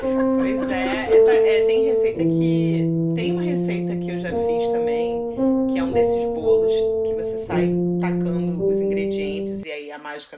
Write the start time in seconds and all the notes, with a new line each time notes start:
0.01 C4
1.06 A3
2.15 E3
3.19 F3
4.31 A#3
5.36 C4
5.92 A#3
6.41 A3
7.52 F3
8.58 G3